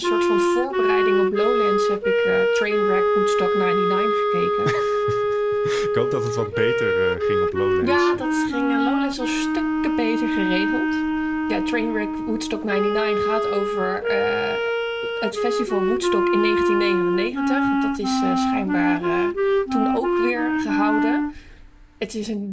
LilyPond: \new Staff \with { instrumentName = "clarinet" } { \time 4/4 \tempo 4 = 90 f'4 fis'4 gis'4 ais'4 | gis'1~ | gis'4.~ gis'16 ais'4 gis'8 fis'8 f'16~ | f'16 dis'8 cis'4 dis'2~ dis'16~ |
dis'2. gis'4~ | gis'4 ais'2 gis'8 fis'8 | f'2 cis'4 c'4 | d'8 f'8 g'8 c'8 f'8 dis'8 d'4 | }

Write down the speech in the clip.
soort van voorbereiding op Lowlands heb ik uh, Trainwreck Woodstock 99 gekeken. ik hoop dat het wat beter uh, ging op Lowlands. Ja, dat ging uh, Lowlands al stukken beter geregeld. Ja, Trainwreck Woodstock 99 gaat over het festival Woodstock in 1999. Want dat is schijnbaar toen ook weer gehouden. Het is een